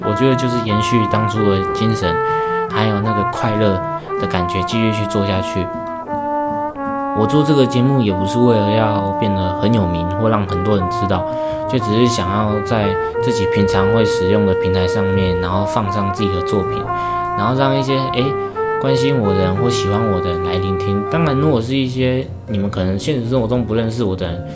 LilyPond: \new Staff \with { instrumentName = "trombone" } { \time 4/4 \tempo 4 = 89 e'4 f'4 g'4 a'4 | g'8 f'8 e'4 g'8 f'8 e'4~ | e'4 d'4 cis'2 | d'2.~ d'8 g'8 |
f'8 dis'4 f'4 g'8 a'8 ais'8~ | ais'2. dis'8 f'8 | g'4 f'4 dis'8 f'8 g'8 a'8 | ais'8 gis'8 g'2. | }